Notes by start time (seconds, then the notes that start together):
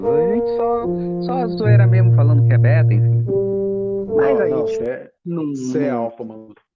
0.02 A#3
0.83 F3
1.64 A#2
3.26 G3
4.08 A3